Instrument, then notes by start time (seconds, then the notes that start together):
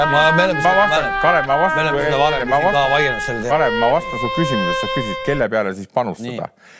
oboe
0.00 D#4
0.52 G#4
1.00 G4
1.47 D#4
1.99 A#4
2.45 G#4
3.48 A#4
3.94 C5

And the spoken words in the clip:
ma, me oleme. ma vastan, Kalev, ma vastan. me oleme seda varem siin ka vaielnud selle teemal. Kalev, ma vastan su küsimusele, sa küsid, kelle peale siis panustada